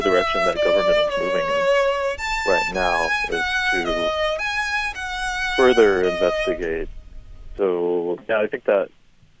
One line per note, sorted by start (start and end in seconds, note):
0.00 0.55 E5
0.55 1.09 D5
1.09 2.17 C#5
2.17 2.72 A5
2.74 3.29 G#5
3.31 3.85 F#5
3.85 4.38 D#5
4.38 4.93 G#5
4.94 6.03 F#5
6.03 6.58 D#5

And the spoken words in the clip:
direction that government is moving in right now. Is to further investigate. So yeah, I think that